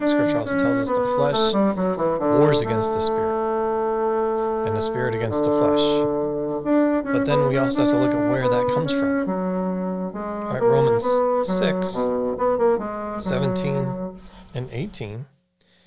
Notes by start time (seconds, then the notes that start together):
0.00 D4
0.45 C#4
0.86 B3
1.31 A3
1.51 G3
1.76 F#3
1.96 E3
2.18 D3
2.64 A3
5.28 D3
6.64 D4
7.03 C#4
7.29 B3
7.51 C#4
7.73 D4
8.40 B3
8.83 C#4
9.25 F#3
10.12 G#3
10.59 A#3
11.01 B3
11.47 F#3
11.92 B2
12.37 B3
12.58 A#3
12.78 G#3
13.24 F#3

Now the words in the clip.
The scripture also tells us the flesh wars against the spirit, and the spirit against the flesh. But then we also have to look at where that comes from. All right, Romans 6, 17 and 18